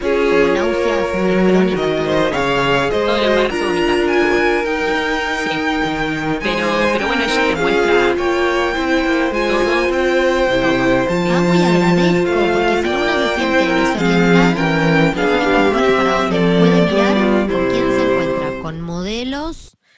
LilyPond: <<
  \new Staff \with { instrumentName = "violin" } { \time 4/4 \tempo 4 = 103 cis''2. dis''4 | f''4 dis''4 ais''4 gis''4 | g''2. gis''4 | g''4 f''4 g''2 |
gis''4 g''2 a''4~ | a''4 f''4 g''2 | f''4 g''4 f''4 e''4 | d''2 c''2 | }
  \new Staff \with { instrumentName = "violin" } { \time 4/4 gis'4 ais'2~ ais'8 c''8 | cis''4 c''4 ais'2~ | ais'2. c''4 | ais'4 gis'4 cis''4 c''4~ |
c''1~ | c''2 d''4 c''8 ais'8 | gis'4 ais'4 gis'8 g'4. | a'4 g'8 f'8 e'2 | }
  \new Staff \with { instrumentName = "viola" } { \time 4/4 f'2 fis'2 | gis'4. fis'8 f'2 | dis'1 | cis'8 dis'8 f'2 e'4 |
f'2 e'4 f'4~ | f'2. e'4 | c'4 cis'4 d'4 c'4~ | c'4 b4 g2 | }
  \new Staff \with { instrumentName = "cello" } { \time 4/4 cis'4 ais4 fis4 dis4 | cis4 gis4 d'2 | dis'2 dis4 gis4 | ais8 c'8 cis'8 c'8 ais4 c'8 ais8 |
gis8 ais8 c'4 c4 f4~ | f4 a4 ais4 c'4 | f4 e4 b4 c'4 | f4 g4 c2 | }
>>